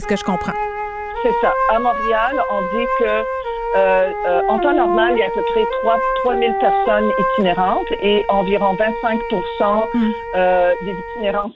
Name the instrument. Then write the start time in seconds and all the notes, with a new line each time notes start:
flute
0.02 G#4
1.14 A#4
1.43 C5
1.71 C#5
2.30 C5
3.43 A#4
4.02 G#4
4.31 G4
4.57 F4
5.14 A#4
5.70 C5
6.28 G4
6.85 C5
7.43 A#4